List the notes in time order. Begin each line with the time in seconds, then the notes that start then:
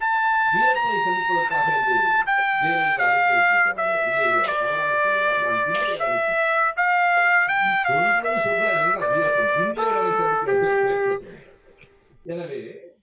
0.00 A5
0.75 A#5
1.50 A5
2.26 G5
2.98 F5
3.77 E5
4.47 D5
5.99 E5
6.76 F5
7.48 G5
7.84 F5
8.24 E5
9.00 D5
9.77 A4
10.47 G4